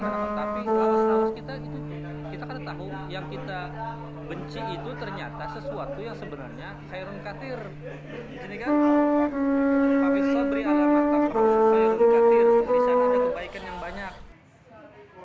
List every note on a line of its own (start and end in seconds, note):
0.00 0.64 G#3
0.64 1.30 A3
1.30 8.63 D3
8.65 9.30 D4
9.30 10.63 C#4
10.63 11.30 D4
11.32 11.97 A3
11.97 12.63 A#3
12.65 13.32 B3